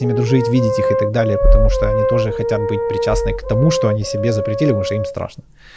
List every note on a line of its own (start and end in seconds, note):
0.00 0.26 G#4
0.26 0.54 A#4
0.54 1.11 C5
1.13 1.70 C#5
1.70 2.27 C5
2.27 3.41 A#4
3.42 3.99 C5
4.01 5.15 C#5